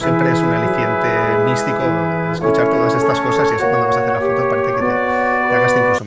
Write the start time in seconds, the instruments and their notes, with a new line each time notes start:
0.00 tuba E3, trombone E4, horn G#4, trumpet B4
0.62 tuba F#3
1.22 tuba G#3
1.81 tuba E3
2.40 tuba A3, trombone C#4, horn E4, trumpet C#5
3.00 horn A4
3.58 tuba A#3, trombone F#4, horn C#5
4.20 trombone G4
4.79 tuba B3, trombone F#4, trumpet D5
5.41 horn B4